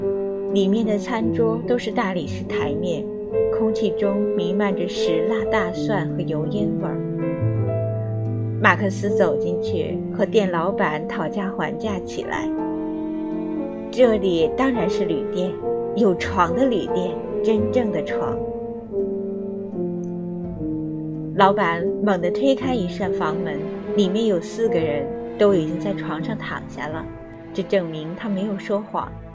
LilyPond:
\new Staff \with { instrumentName = "tuba" } { \time 4/4 \tempo 4 = 73 g4 fis8 e8 fis4 gis4 | a4 gis4 a4 d4 | e4 a,2 a4 | f4 ais2 dis'4~ |
dis'8 cis'8 b8 ais8 gis4 ais4 | b8 ais8 gis4 ais4 g4 | f4 dis4 gis8 g8 gis8 f8 | g4 gis4 ais4 dis4 | }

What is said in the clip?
里面的餐桌都是大理石台面，空气中弥漫着石蜡大蒜和油烟味儿。马克思走进去，和店老板讨价还价起来。这里当然是旅店，有床的旅店，真正的床。老板猛地推开一扇房门，里面有四个人，都已经在床上躺下了，这证明他没有说谎。